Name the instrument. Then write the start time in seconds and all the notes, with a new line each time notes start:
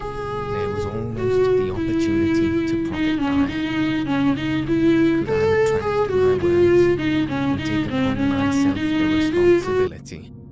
viola
0.00 G#4
1.17 F#4
1.76 E4
2.92 D#4
3.18 C#4
3.48 D#4
4.06 C#4
4.36 D#4
4.67 E4
5.27 A4
5.80 G#4
6.08 F#4
6.41 F4
6.97 D#4
7.28 C#4
7.58 D#4
7.89 C4
8.16 C#4
8.75 D#4
9.32 F4
9.63 F#4